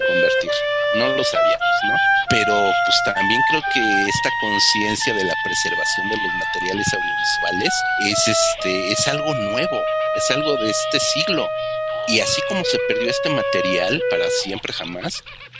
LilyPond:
\new Staff \with { instrumentName = "clarinet" } { \time 4/4 \tempo 4 = 133 c''4 d''2 e''8 f''8 | g''4 f''2 a''4 | g''4 ais''2 a''4~ | a''2. gis''4~ |
gis''4 fis''4 e''4 dis''4~ | dis''1~ | dis''2. cis''4 | b'4 cis''2 b'4 | }